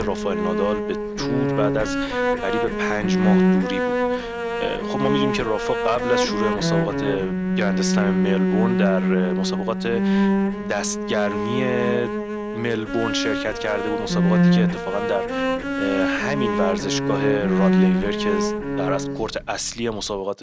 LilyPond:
\new Staff \with { instrumentName = "cello" } { \time 4/4 \tempo 4 = 100 gis2 cis4 cis'8 b8 | ais8 gis8 fis4 b4 ais4 | gis4 ais4 b8 gis8 e8 cis8 | fis1~ |
fis8 g4 gis2~ gis8~ | gis4. cis'4 ais4 f8~ | f8 ais4 c'8 cis'4 gis4 | cis4 fis4 gis4 cis4 | }